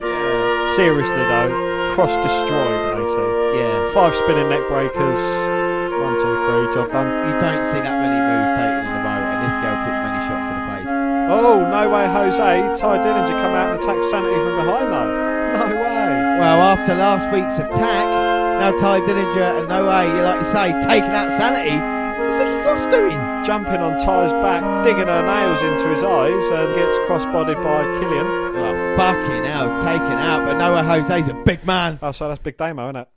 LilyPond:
<<
  \new Staff \with { instrumentName = "flute" } { \time 4/4 \tempo 4 = 61 d''4 c''4 f''8 dis''8 d''4 | c''2 cis''4 dis''4 | f''4 dis''2 f''4 | fis''4 f''8 dis''8 cis''4 dis''4 |
f''4 dis''4 f''4 cis''4 | dis''4 f''4 dis''2 | f''4 dis''4 cis''4 c''8 cis''16 dis''16 | cis''4 c''4 ais'2 | }
  \new Staff \with { instrumentName = "oboe" } { \time 4/4 ais'4 a'8 ais'8 c''4 ais'4~ | ais'4 a'4 ais'4 gis'4~ | gis'1 | ais'4 c''4 ais'4. gis'8~ |
gis'2 c''4 ais'4 | gis'1~ | gis'4 ais'8 c''4 ais'4. | a'8 ais'8 a'4 f'2 | }
  \new Staff \with { instrumentName = "clarinet" } { \time 4/4 f'1 | g'4 f'2 dis'4 | cis'4 c'2 cis'4~ | cis'4 c'4 f'4 dis'4 |
cis'4 c'4 f'2 | dis'4 cis'4 c'8 cis'8 dis'8 c'8 | cis'4. c'8 cis'8 f'8 fis'8 c'8 | f'4. dis'8 cis'2 | }
  \new Staff \with { instrumentName = "bassoon" } { \time 4/4 ais4 f4 a4 ais4 | dis4 f4 ais4 c'4 | cis'4 gis2 cis'8 c'8 | ais4 a4 ais4 c'4 |
cis'4 gis4 a4 ais4 | c'4 cis'4 gis8 ais8 c'8 gis8 | cis'8 ais8 g8 a8 ais4 dis4 | f4 f,4 ais,2 | }
>>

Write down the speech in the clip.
Yeah. Seriously though, cross destroyed Macy. Yeah. Five spinning neck breakers. One, two, three. Job done. You don't see that many moves taken in a row, and this girl took many shots to the face. Oh, no way, Jose. Tye Dillinger come out and attack Sanity from behind though. No way. Well, after last week's attack, now Tye Dillinger and No Way, you like you say, taking out Sanity. What's Nikki Cross doing? Jumping on Tye's back, digging her nails into his eyes, and gets cross-bodied by Killian. Oh, fucking hell, it's taken out. But No Way Jose's a big man. Oh, so that's Big Damo, isn't it?